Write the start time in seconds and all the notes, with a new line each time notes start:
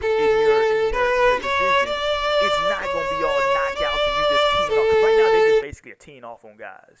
0.01 A4
0.92 B4
1.42 C#5
1.85 D5
2.82 C#5
3.75 D5
4.69 A4